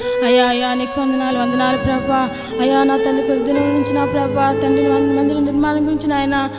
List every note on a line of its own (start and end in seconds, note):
0.00 0.49 B4
0.51 2.48 C#5
2.49 3.48 A4
3.50 4.48 B4
4.48 5.46 A4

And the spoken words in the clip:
అయ్యా అయ్యా నీకు వందనాలు వందనాలు ప్రభా. అయ్యా నా తండ్రి కొద్ది దినం నుంచి నా ప్రభా తండ్రిని మందిర నిర్మాణం గురించి నాయన.